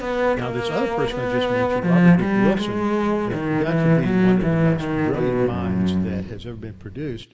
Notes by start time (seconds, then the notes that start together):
0.00 B3
0.40 A#3
1.11 B3
1.82 F3
2.20 G3
2.58 G#3
3.33 D#3
3.67 E3
4.04 F#3
4.42 E3
4.79 D#3
5.13 B2
5.50 F#2